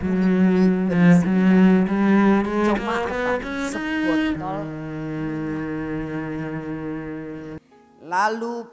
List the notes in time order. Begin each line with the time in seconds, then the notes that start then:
0.02 F#3
0.90 F3
1.25 F#3
1.87 G3
2.45 G#3
2.78 A#3
3.09 B3
3.42 C#4
3.72 D#4
4.35 D#3